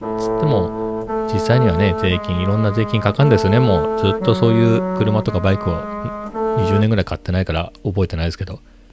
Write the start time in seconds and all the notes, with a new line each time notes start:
0.01 A2
1.07 A3
2.09 G#3
3.17 A3
4.19 F#3
5.25 G#3
6.33 A3